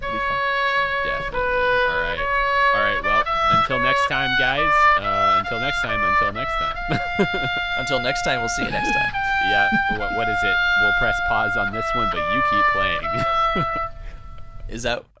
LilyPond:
\new Staff \with { instrumentName = "oboe" } { \time 4/4 \tempo 4 = 138 cis''2. b'4~ | b'4 cis''2 d''8 e''8~ | e''8 cis''4 fis''4 d''4 e''8~ | e''8 f''4 d''4 e''4 f''8~ |
f''1 | gis''4 g''2 f''4~ | f''2. e''4 | d''2 e''2 | }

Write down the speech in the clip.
It'll be fun. definitely. All right. All right. Well, until next time, guys. Uh, until next time. Until next time. Until next time, we'll see you next time. yeah. What, what is it? We'll press pause on this one, but you keep playing. Is that